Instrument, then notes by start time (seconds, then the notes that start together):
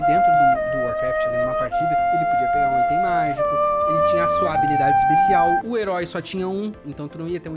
flute
0.00 F5
0.55 D#5
1.70 F5
3.36 D5
4.52 G5